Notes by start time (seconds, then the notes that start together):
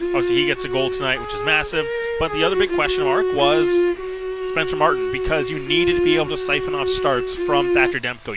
0.00 F4
0.54 F#4
1.14 G#4
1.71 A#4
2.27 G#4
2.51 F#4
2.69 F4
2.82 F#4
3.39 F4
3.96 F#4
5.67 F4
6.22 F#4
7.37 F4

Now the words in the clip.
Obviously, he gets a goal tonight, which is massive. But the other big question mark was Spencer Martin because you needed to be able to siphon off starts from Thatcher Demko.